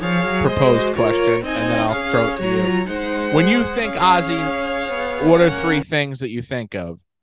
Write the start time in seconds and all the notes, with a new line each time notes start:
0.00 F3 G#4 C#5 F5
0.25 F#3
0.45 G#3 C5 D#5
0.74 F#4
0.95 A#3 F4 A#4 C#5
1.41 C4 D#4 D#5 G#5
1.88 C#4 G#4 C#5 F5
2.38 F#3 F#4 A#5
2.62 F4
2.85 G#3 D#4 C5 F#5
3.34 G#4
3.81 C#4 C#5 F5
4.88 B3
5.33 A#3 C#4 F#5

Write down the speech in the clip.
proposed question, and then I'll throw it to you. When you think Ozzy, what are three things that you think of?